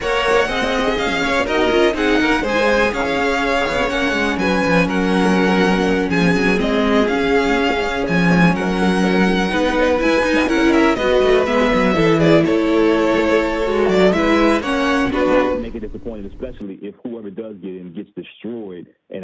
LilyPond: <<
  \new Staff \with { instrumentName = "violin" } { \time 4/4 \tempo 4 = 123 fis''2 f''4 dis''4 | fis''4 gis''4 f''2 | fis''4 gis''4 fis''2~ | fis''8 gis''4 dis''4 f''4.~ |
f''8 gis''4 fis''2~ fis''8~ | fis''8 gis''4 fis''8 e''8 dis''4 e''8~ | e''4 d''8 cis''2~ cis''8~ | cis''8 d''8 e''4 fis''4 b'4 | }
  \new Staff \with { instrumentName = "violin" } { \time 4/4 cis''4 dis''4. cis''8 ais'4 | gis'8 ais'8 c''4 cis''2~ | cis''4 b'4 ais'2~ | ais'8 gis'2.~ gis'8~ |
gis'4. ais'2 b'8~ | b'4. ais'4 b'4.~ | b'8 a'8 gis'8 a'2~ a'8~ | a'4 b'4 cis''4 fis'4 | }
  \new Staff \with { instrumentName = "viola" } { \time 4/4 ais'4 gis'2 fis'8 f'8 | dis'4 gis'2. | cis'1~ | cis'4. c'4 cis'4.~ |
cis'2.~ cis'8 dis'8~ | dis'8 e'8 dis'8 e'4 fis'4 b8~ | b8 e'2.~ e'8 | fis'4 e'4 cis'4 d'4 | }
  \new Staff \with { instrumentName = "cello" } { \time 4/4 ais4 c'4 cis'4 dis'8 cis'8 | c'8 ais8 gis4 cis'4. b8 | ais8 gis8 fis8 f8 fis2~ | fis8 f8 fis8 gis4 cis'4.~ |
cis'8 f4 fis2 b8~ | b8 e'8 dis'8 cis'4 b8 a8 gis8 | fis8 e4 a2~ a8 | gis8 fis8 gis4 ais4 b4 | }
>>